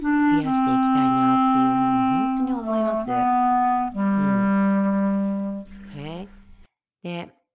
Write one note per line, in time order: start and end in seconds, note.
0.00 0.42 D4
0.42 2.59 C4
2.63 3.05 A3
3.05 3.91 B3
3.91 5.65 G3